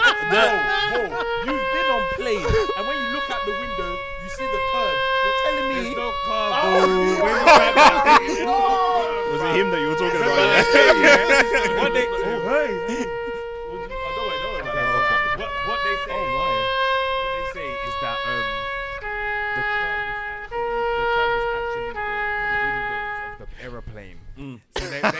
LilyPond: \new Staff \with { instrumentName = "oboe" } { \time 4/4 \tempo 4 = 82 gis'4. ais'8 c''4 cis''4~ | cis''2 c''2 | cis''2 c''4 ais'4~ | ais'1~ |
ais'2. c''4 | d''4 cis''4 c''2 | cis''2 gis'2 | ais'2 gis'2 | }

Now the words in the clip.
Whoa, whoa! You've been on plane, and when you look out the window, you see the curve. You're telling me There's no oh, curve. Oh, bro. When you drive that thing, there's no curve, Was it him that you were talking about? Remember yeah? that thing, yeah? What they? Oh hey, hey. Would you, oh, don't worry, don't worry about Okay, that. don't worry, okay. I can put that What back. what they oh, say? Oh my. What they say is that um, the curve is actually the curve is actually the, the windows of the aeroplane. So they,